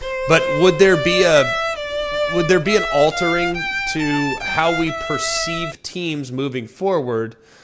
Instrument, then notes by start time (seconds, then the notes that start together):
violin
0.01 C5
0.88 D5
1.33 E5
1.75 D5
2.65 E5
3.10 F5
3.54 G5
3.98 A5
4.40 G5
4.63 F5
4.86 E5